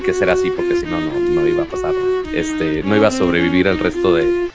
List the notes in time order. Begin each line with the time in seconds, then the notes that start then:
0.00 F#4
0.57 F4
0.84 D#4
1.10 F4
1.71 F#4
2.23 D#4
2.83 C#4
3.07 C4
3.35 C#4
3.66 D#4
3.93 F4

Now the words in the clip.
que ser así porque si no, no, no iba a pasar, este, no iba a sobrevivir el resto de,